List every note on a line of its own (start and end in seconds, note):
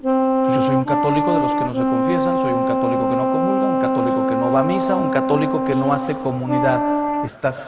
0.00 0.83 C4
0.83 1.69 D4
1.69 6.41 C4
6.44 7.28 D4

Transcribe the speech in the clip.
Pues yo soy un católico de los que no se confiesan, soy un católico que no comulga, un católico que no va a misa, un católico que no hace comunidad. ¿Estás